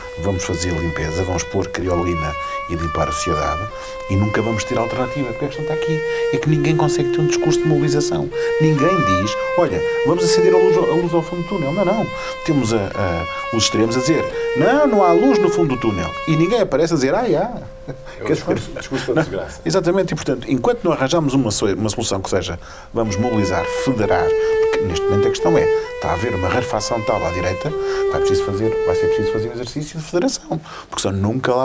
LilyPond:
\new Staff \with { instrumentName = "viola" } { \time 4/4 \tempo 4 = 65 b'2 cis''4 d''4 | c''2 ais'4 f'4~ | f'4 ais'8 d''8 c''8 ais'8 a'8. ais'16 | c''2 cis''4 c''8 ais'8 |
gis'4 cis''4 c''2~ | c''1~ | c''4 b'4 a'4 g'8 a'8 | b'4 c''4 g'4 a'4 | }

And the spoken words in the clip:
vamos fazer limpeza, vamos pôr criolina e limpar a sociedade e nunca vamos ter alternativa. Porque a questão está aqui. É que ninguém consegue ter um discurso de mobilização. Ninguém diz, olha, vamos acender a luz, a luz ao fundo do túnel. Não, não. Temos a- a- os extremos a dizer, não, não há luz no fundo do túnel. E ninguém aparece a dizer, ah, há. É o discurso, discurso da desgraça. Exatamente, e portanto, enquanto não arranjamos uma, uma solução que seja vamos mobilizar, federar, porque neste momento a questão é, está a haver uma rarefação tal à direita que vai, preciso fazer, vai ser preciso fazer um exercício de federação, porque senão nunca lá